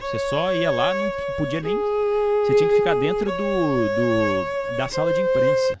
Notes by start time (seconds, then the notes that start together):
0.00 C#5
1.63 G#4
3.26 C#5
4.92 C5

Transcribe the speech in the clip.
Você só ia lá, não podia nem. Você tinha que ficar dentro do, do da sala de imprensa.